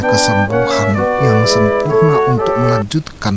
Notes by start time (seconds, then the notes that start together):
0.00 B3 D4 B4 G5
0.47 A#3 C#4 C#5 F#5
0.71 E5
0.94 B3 F#4 B4 D5
1.19 A3
1.43 G#3 E4
1.88 A3 A4 C#5
2.13 F#4
2.37 G4 A4 C#5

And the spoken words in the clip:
kesembuhan yang sempurna untuk melanjutkan